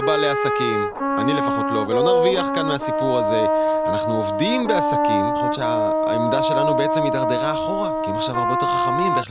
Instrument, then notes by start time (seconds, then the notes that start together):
trombone
0.00 G#4
0.98 C#4
1.88 B3
2.35 C#4
2.79 D#4
4.66 D4
5.58 D#4
8.33 F4